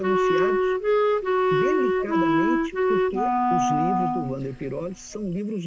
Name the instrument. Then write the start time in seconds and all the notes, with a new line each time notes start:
clarinet
0.00 F#4
0.80 G#4
1.22 F#4
2.06 E4
2.72 F#4
3.12 B3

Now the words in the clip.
anunciados, delicadamente, porque os livros do Vander Piroli são livros